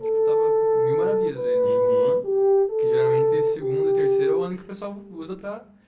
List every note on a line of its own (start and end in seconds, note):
0.00 1.34 A4
1.35 2.24 B4
2.24 2.68 G4
2.68 3.58 A4
3.60 4.50 G4